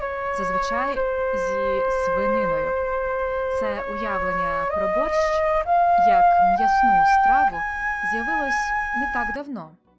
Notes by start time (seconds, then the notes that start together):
0.00 C#5
0.95 C5
3.75 C#5
4.69 D#5
5.65 F5
6.56 G5
7.51 G#5